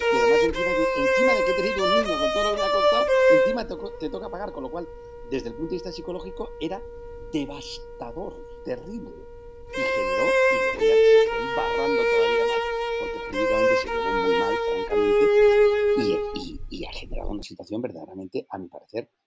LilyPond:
\new Staff \with { instrumentName = "violin" } { \time 4/4 \tempo 4 = 117 ais'4 c''2~ c''8 d''8 | dis''4 d''4 c''4 ais'4~ | ais'1~ | ais'1~ |
ais'2. c''4~ | c''4 a'4 ais'2~ | ais'2 c''4 ais'4~ | ais'4 gis'2. | }